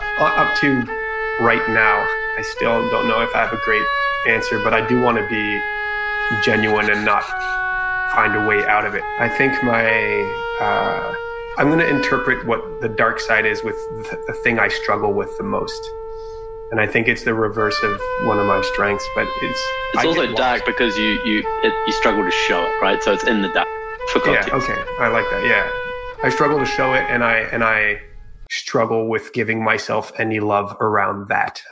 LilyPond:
\new Staff \with { instrumentName = "oboe" } { \time 4/4 \tempo 4 = 70 gis'4 a'2 b'4 | cis''4 b'8 a'8 gis'2~ | gis'8 fis'2 gis'4 ais'8~ | ais'4. b'4 a'4.~ |
a'1~ | a'8 d''8 b'4 c''2 | b'4 a'2. | b'8 cis''8 b'4. a'8 gis'4 | }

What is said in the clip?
up to right now. I still don't know if I have a great answer, but I do want to be genuine and not find a way out of it. I think my uh, I'm going to interpret what the dark side is with the, the thing I struggle with the most, and I think it's the reverse of one of my strengths. But it's It's I also dark because you you it, you struggle to show it, right? So it's in the dark for context. Yeah, okay, I like that. Yeah, I struggle to show it, and I and I struggle with giving myself any love around that.